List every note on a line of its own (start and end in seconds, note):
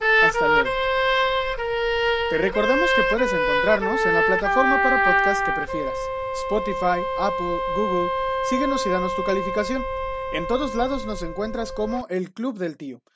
0.00 0.32 A4
0.33 0.64 A#4
0.64 1.57 C5
1.57 2.52 A#4
2.53 3.16 C5
3.16 3.80 B4
3.80 4.42 A4
4.42 5.67 G4
5.67 11.99 C5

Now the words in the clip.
hasta luego. Te recordamos que puedes encontrarnos en la plataforma para podcast que prefieras, Spotify, Apple, Google, síguenos y danos tu calificación. En todos lados nos encuentras como el Club del Tío.